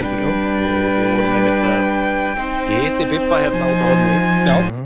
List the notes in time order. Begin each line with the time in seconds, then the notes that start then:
0.00 G3 D4 B4 G5
2.35 C4 D#4 C5
3.52 F3 G#5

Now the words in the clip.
ágætur, jú. Jú, við vorum með mitt að ég hitti Bibba hérna út á hodni Já,